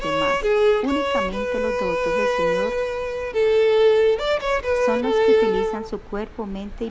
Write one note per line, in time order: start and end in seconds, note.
0.00 0.42 C#5
0.42 0.85 G#4
0.88 1.31 C#5
1.32 3.33 B4
3.33 4.18 A4
4.18 4.39 D5
4.40 4.62 C#5
4.63 5.02 B4
5.02 5.88 A4